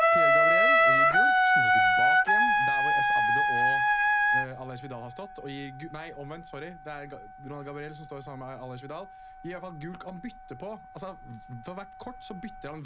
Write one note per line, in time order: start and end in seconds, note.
0.00 1.11 E5
1.13 2.24 F#5
2.26 4.47 G#5
4.47 12.79 F#5